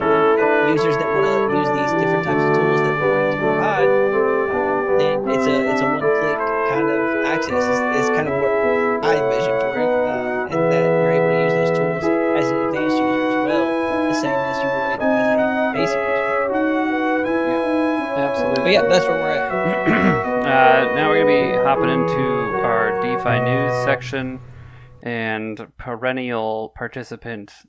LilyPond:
<<
  \new Staff \with { instrumentName = "trumpet" } { \time 4/4 \tempo 4 = 80 a'8 b'8 cis''4 d''2~ | d''2. e''4 | d''8 c''8 b'4 d''4 e''4 | fis''2 e''2~ |
e''4 fis''4 gis''4 a''4 | gis''8 fis''8 e''4 fis''4 gis''4~ | gis''4 fis''4 e''4 dis''4~ | dis''4 cis''2 dis''4 | }
  \new Staff \with { instrumentName = "horn" } { \time 4/4 e'4 a'4. g'8 fis'4 | d'4 g'2. | a'4. gis'16 ais'16 b'8 a'8 gis'4 | cis''4 b'8 fis'8 gis'2 |
b'2. cis''4 | dis''4 cis''4. b'4. | cis''2 b'8 ais'8 b'4~ | b'2 ais'4 b'4 | }
  \new Staff \with { instrumentName = "trombone" } { \time 4/4 cis'8 d'8 e'4 d'4 a4 | b8 a8 b8 c'8 d'8 b8 c'8 d'8 | e'2 fis'4 e'4~ | e'4 dis'4 b2 |
gis'4 fis'4 e'2 | dis'4 gis'4 fis'4 e'4~ | e'4 fis'2. | b4 gis'4 fis'2 | }
  \new Staff \with { instrumentName = "tuba" } { \time 4/4 a4. g8 fis8 e8 d4 | g8 fis8 g8 a8 b8 g8 c'4 | a4 e'4 b4 cis'8 b8 | a4 b4 e2 |
e'4 dis'4 e'8 dis'8 cis'4 | c'4 cis'4 dis'4 e'8 dis'8 | cis'8 b8 ais4 fis4 b8 ais8 | gis8 fis8 e8 cis8 fis4 b,4 | }
>>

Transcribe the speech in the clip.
And then if users that want to use these different types of tools that we're wanting to provide um, then it's a it's a one click kind of access is, is kind of what i envision for it um, and that you're able to use those tools as an advanced user as well the same as you would as a basic user. Yeah, absolutely. but yeah that's where we're at uh, now we're going to be hopping into our DeFi news section, and perennial participant